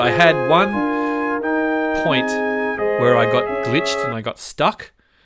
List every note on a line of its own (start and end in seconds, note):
0.00 0.71 F4
0.00 0.69 G#4
0.00 0.71 C5
0.00 1.42 G#5
0.72 1.39 D4
0.72 1.41 F4
0.72 2.10 A#4
1.39 2.07 D#4
1.39 2.77 D#4
1.39 2.11 G5
2.07 2.76 C4
2.07 2.77 G#4
2.07 2.78 G#5
2.77 3.46 G#3
2.77 4.13 G#4
2.77 3.46 C5
2.77 3.46 D#5
3.46 4.13 C#4
3.46 4.13 C#5
3.46 4.13 E5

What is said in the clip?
I had one point where I got glitched and I got stuck,